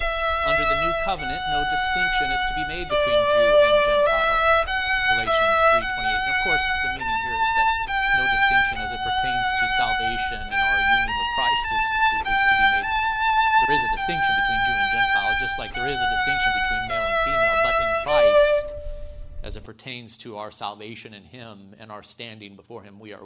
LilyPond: \new Staff \with { instrumentName = "violin" } { \time 4/4 \tempo 4 = 103 e''2 fis''2~ | fis''4 d''2 e''4 | fis''4 e''4 fis''2 | a''4. g''4. fis''4~ |
fis''2 g''4 ais''4 | a''4 g''4 a''2 | g''2. fis''4~ | fis''4 e''2 d''4 | }